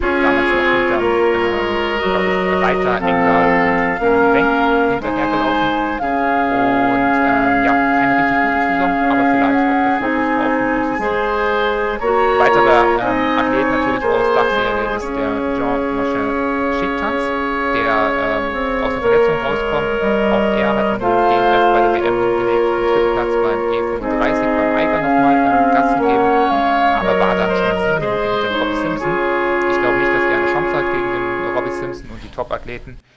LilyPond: <<
  \new Staff \with { instrumentName = "flute" } { \time 4/4 \tempo 4 = 60 cis''2 dis''4 f''4~ | f''4 gis''4 f''2~ | f''4. fis''8 gis''2 | ais''4 gis''2 f''4~ |
f''1 | dis''4 f''4 cis''2 | dis''4 f''4 fis''8 f''8 dis''4~ | dis''8 cis''2.~ cis''8 | }
  \new Staff \with { instrumentName = "oboe" } { \time 4/4 gis'4 ais'2 a'4 | ais'4 c''4 gis'2~ | gis'2. c''4 | cis''4 dis''8 cis''8 c''4 cis''4~ |
cis''1~ | cis''4 c''4 ais'2 | gis'2 cis''4. c''16 ais'16 | c''4 gis'2. | }
  \new Staff \with { instrumentName = "clarinet" } { \time 4/4 f'2 fis'4 c'4 | cis'4 dis'4 cis'2~ | cis'2 dis'4 gis'4 | fis'8 f'8 dis'4 gis'2~ |
gis'2. ais'4~ | ais'4 f'2. | dis'4 cis'2 ais'4 | gis'8 dis'8 f'2. | }
  \new Staff \with { instrumentName = "bassoon" } { \time 4/4 cis'8 c'8 ais8 gis8 fis4 f4 | ais4 gis4 cis2~ | cis4 cis'4 c'4 gis4 | ais4 c'4 ais8 gis8 cis'4~ |
cis'2~ cis'8 c'8 ais8 gis8 | g4 a4 ais2 | c'4 cis'8 c'8 ais8 gis8 fis4 | gis4 cis2. | }
>>